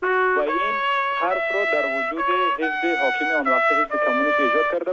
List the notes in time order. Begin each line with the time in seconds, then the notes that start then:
0.02 F#4
0.47 C#5
1.29 E5
2.16 C#5
2.61 F#5
3.44 E5
3.90 D5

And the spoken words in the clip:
و این ترس را در وجود حزب حاکم آن وقت حزب کمونیست ایجاد کرده